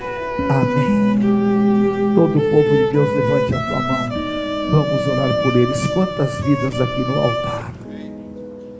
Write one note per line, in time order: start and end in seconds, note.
0.00 1.17 B4
1.21 2.36 G4
2.36 2.94 A4
2.94 3.52 B4
3.52 4.09 E5
4.09 6.41 D5
6.41 6.70 C#5
6.72 7.59 D5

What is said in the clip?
Amém. Todo o povo de Deus, levante a tua mão. Vamos orar por eles. Quantas vidas aqui no altar.